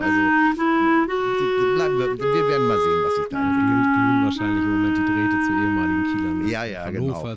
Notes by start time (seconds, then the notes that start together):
0.00 D#4
0.56 E4
1.07 F#4
2.18 G#4
3.30 C#4
4.35 D#4